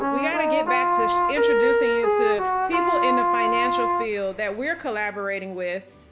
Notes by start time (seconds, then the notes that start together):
0.00 C#4
0.33 D#4
0.66 F4
1.36 A#4
2.03 G#4
2.38 F#4
2.72 F4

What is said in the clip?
We got to get back to sh- introducing you to people in the financial field that we're collaborating with